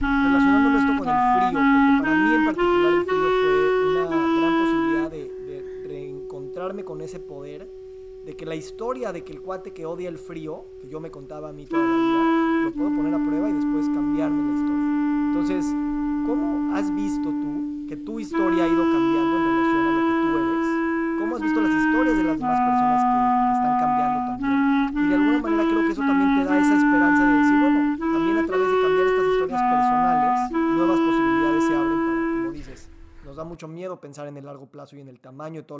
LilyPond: \new Staff \with { instrumentName = "clarinet" } { \time 4/4 \tempo 4 = 59 cis'4 b8 cis'8 dis'8 f'8 fis'4 | e'4 fis'2.~ | fis'2.~ fis'8 e'8~ | e'8 d'2.~ d'8~ |
d'2 e'2~ | e'4 dis'4 b2 | cis'8 d'8 e'8 cis'8 d'4. e'8 | fis'4 b4 e'2 | }